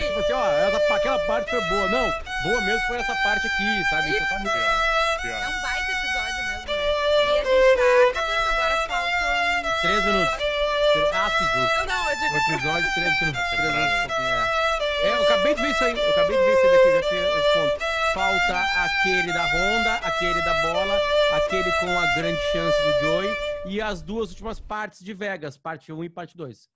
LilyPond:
\new Staff \with { instrumentName = "violin" } { \time 4/4 \tempo 4 = 81 d''2 e''4 fis''4 | g''2 e''4 fis''4~ | fis''4 d''4 c''8 b'8 e''4 | f''4 e''4 d''4 e''4 |
a''4 g''4 f''4 e''4 | d''4 e''8 d''8 c''4 d''4 | e''8 f''8 g''4 f''4 e''4 | d''4 e''8 f''8 d''2 | }